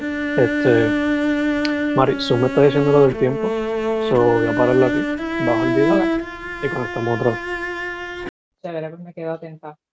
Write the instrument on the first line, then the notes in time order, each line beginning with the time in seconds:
cello
0.00 D4
2.06 C#4
3.12 A3
4.16 D4
5.17 E4
6.20 F4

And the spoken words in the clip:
Este, Mari, Zoom me está diciendo lo del tiempo, so voy a pararlo aquí, bajo el video okay. y conectamos otra vez. Chévere, pues me quedo atenta.